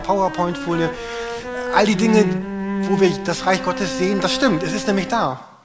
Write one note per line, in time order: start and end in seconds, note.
0.00 0.24 E4
0.24 0.48 D#4
0.50 0.71 C#4
0.71 0.94 B3
0.94 1.42 A#3
1.42 1.90 B3
1.93 2.40 F#3
2.40 3.35 G3
3.35 5.27 C4